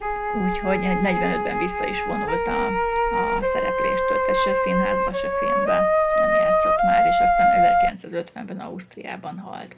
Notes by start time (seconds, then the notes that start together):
0.00 G#4
2.26 A#4
3.41 C5
5.11 C#5
5.66 D#5
6.77 F5